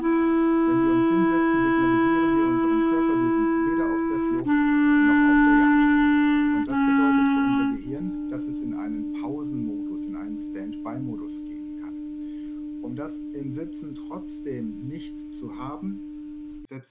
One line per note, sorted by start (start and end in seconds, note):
0.00 4.44 E4
4.44 6.67 D4
6.67 7.78 C#4
7.78 16.65 D4